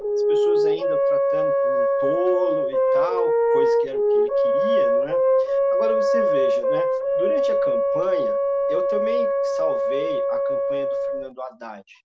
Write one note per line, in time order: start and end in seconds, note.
0.00 0.78 G#4
0.78 2.72 C#5
2.72 3.08 C5
3.08 3.86 A#4
3.90 4.28 G#4
4.28 5.05 C#5
5.08 5.45 C5
5.45 6.62 C#5
6.62 7.00 C5
7.00 11.29 C#5